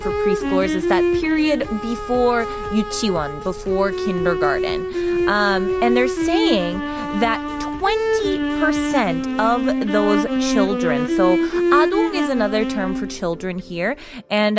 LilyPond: \new Staff \with { instrumentName = "viola" } { \time 4/4 \tempo 4 = 146 gis'4 cis'8 dis'8 f'4 dis'4 | gis'1~ | gis'4 fis'2. | f'4 fis'2 e'4 |
d'2. a'4 | d'2 c'2 | d'4 c'4 b4 e'4 | f'4 e'8 d'8 c'2 | }